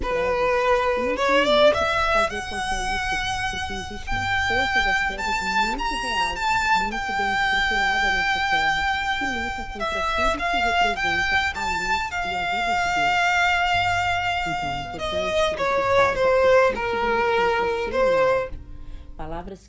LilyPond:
\new Staff \with { instrumentName = "violin" } { \time 4/4 \tempo 4 = 104 b'2 cis''8 d''8 e''4 | fis''2. g''4~ | g''4 a''4 ais''4 a''4 | g''1~ |
g''4 e''4 f''4 g''4 | a''4 f''2.~ | f''2 dis''4 cis''4 | c''4 ais'2 c''4 | }